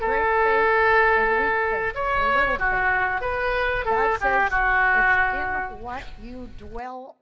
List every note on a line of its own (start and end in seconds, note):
0.00 1.94 A4
1.94 2.59 C#5
2.59 3.21 F#4
3.21 3.85 B4
3.85 4.17 A4
4.20 4.50 G4
4.50 5.79 F#4